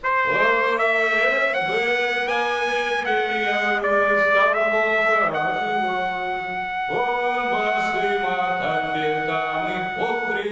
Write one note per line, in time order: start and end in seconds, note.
0.03 0.78 C5
0.78 1.54 E5
1.54 2.28 F#5
2.28 3.04 G#5
3.05 3.81 F#5
3.82 4.54 D5
4.54 5.30 E5
5.33 10.44 F#5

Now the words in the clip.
Поезд быта